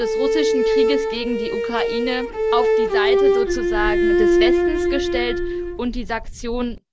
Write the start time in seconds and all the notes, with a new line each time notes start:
0.00 A4
1.15 A#4
2.33 A4
2.89 G4
3.46 F4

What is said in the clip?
des russischen Krieges gegen die Ukraine auf die Seite sozusagen des Westens gestellt und die Sanktionen